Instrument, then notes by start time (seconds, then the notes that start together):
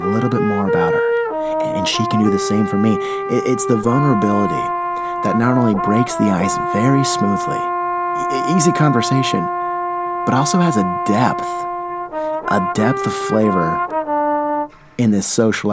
trombone
0.00 G4
0.33 G#4
0.66 A#4
1.29 D#4
1.92 F4
2.23 G4
3.85 F4
5.42 E4
5.76 F4
6.08 E4
6.41 F4
12.11 D#4
12.44 F4
12.77 G4
13.41 F4
13.89 D#4
14.05 D4